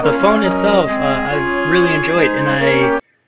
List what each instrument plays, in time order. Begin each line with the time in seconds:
0.00 bassoon A#3, clarinet C#4, oboe F4, flute C#5
0.19 bassoon G#3
0.42 bassoon F#3, oboe A#4, flute D#5
0.85 bassoon G#3, clarinet C4, oboe G#4
1.28 bassoon C#3, clarinet F4, flute C#5
2.14 bassoon G#3, clarinet D#4, flute C5
2.57 bassoon A#3, clarinet C#4, flute C#5
2.79 oboe G4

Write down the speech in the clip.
the phone itself, uh, I've really enjoyed, and I,